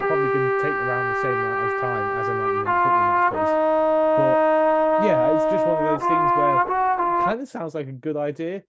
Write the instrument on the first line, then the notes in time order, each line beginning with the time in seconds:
trombone
0.00 G4
2.65 F4
3.33 D#4
5.99 F4
6.67 F#4
6.98 F4